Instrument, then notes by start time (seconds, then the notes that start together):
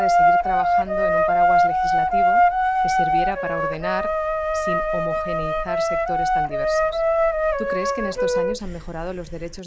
flute
0.00 F5
0.42 F#5
0.63 F5
0.87 D#5
1.28 F5
1.68 F#5
2.10 F5
2.49 F#5
3.34 C#5
3.80 D#5
5.66 E5
6.05 F#5
6.49 D#5
6.91 E5
7.32 D#5
7.52 C#5
8.16 B4